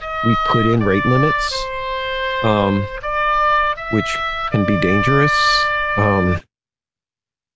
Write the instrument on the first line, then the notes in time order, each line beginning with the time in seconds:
oboe
0.00 D#5
0.79 D5
1.51 C5
3.02 D5
3.76 E5
4.50 D5